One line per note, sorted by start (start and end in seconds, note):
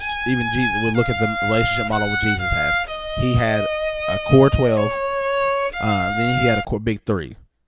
0.00 0.94 G#5
0.94 1.90 F5
1.91 2.39 F#5
2.39 2.87 F5
2.87 4.77 D#5
4.77 5.72 C#5
5.72 6.65 F5